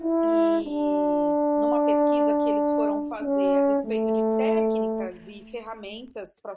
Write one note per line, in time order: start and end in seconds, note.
0.00 0.64 E4
0.64 3.19 D4
3.19 3.83 C#4
3.83 5.11 A3